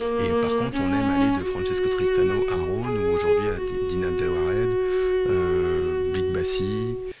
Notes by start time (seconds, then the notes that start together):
0.00 A#3
0.72 C#4
1.40 F#4
2.84 G#4
3.56 F#4